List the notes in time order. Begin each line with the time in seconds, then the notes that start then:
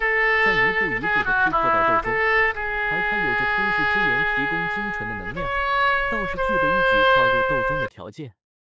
0.00 A4
1.02 G#4
1.24 F#4
1.51 E4
2.03 A4
2.54 G#4
5.35 C#5
6.36 C5